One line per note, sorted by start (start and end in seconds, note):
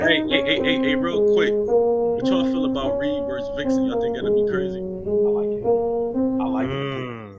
0.00 0.27 D#4
0.30 0.58 C#4
0.59 1.11 C4
1.11 1.67 G#3
1.67 2.21 A#3
2.21 2.77 C4
2.82 3.64 C#4
3.64 3.92 C4
3.92 4.20 A#3
4.22 4.49 G#3
4.49 5.05 F#3
5.05 5.61 G#3
5.64 6.14 A#3
6.14 6.70 C4